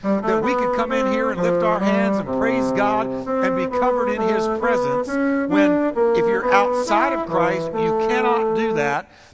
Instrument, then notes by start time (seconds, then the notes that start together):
bassoon
0.03 G3
0.22 A3
0.41 B3
0.89 C4
1.36 F3
1.78 G3
2.24 C3
3.25 C4
3.70 B3
4.15 A3
4.59 B3
5.06 C#4
5.48 D4
5.94 A#3
6.41 B3
6.85 E4
7.27 E3
7.72 A3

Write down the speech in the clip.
That we could come in here and lift our hands and praise God and be covered in His presence when, if you're outside of Christ, you cannot do that.